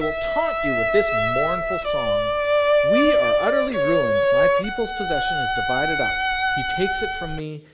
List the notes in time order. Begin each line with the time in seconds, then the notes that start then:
0.00 E5
1.84 D5
3.73 C#5
4.63 F#5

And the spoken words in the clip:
will taunt you with this mournful song. We are utterly ruined. My people's possession is divided up. He takes it from me.